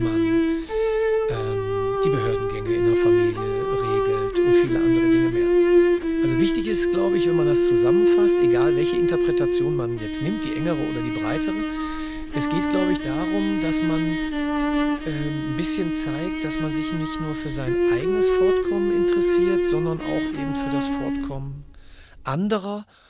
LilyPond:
\new Staff \with { instrumentName = "viola" } { \time 4/4 \tempo 4 = 90 e'4 a'4 g'2 | f'4 g'4. f'8 e'4 | f'4 e'4 f'2~ | f'2. dis'4~ |
dis'2~ dis'8 d'4 dis'8~ | dis'4. d'4 dis'4.~ | dis'2~ dis'8 f'8 fis'4 | f'2 dis'8 cis'4. | }